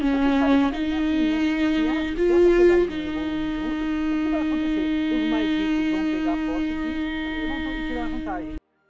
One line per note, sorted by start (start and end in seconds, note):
0.00 0.71 C#4
0.72 2.15 D#4
2.17 2.88 F4
2.89 8.58 D#4